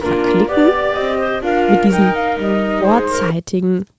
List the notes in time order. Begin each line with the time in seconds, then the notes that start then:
0.00 A#3 D4 F4 A#4
0.47 B3 G4 D5
0.94 C4 D#5
1.18 C5
1.41 D4 F4 A#4 F5
1.91 D#4 G5
2.15 F5
2.37 G3 D#5
2.82 G#3 G#4 C5
3.09 A#4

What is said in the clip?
Verklicken mit diesem vorzeitigen